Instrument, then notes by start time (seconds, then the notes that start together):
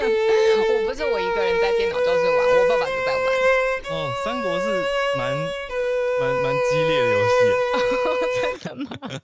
violin
0.00 A4
0.98 A#4
1.93 B4
2.84 C5
3.84 C#5
5.69 B4